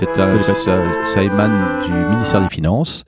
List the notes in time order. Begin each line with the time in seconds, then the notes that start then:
0.00 E3 E4 G#4 B4
0.63 A3 A4 C5
1.24 B3 D4 G4 B4
1.58 C4
1.89 D4 F#4 A4
2.18 D3 C4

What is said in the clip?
un- émane du ministère des Finances.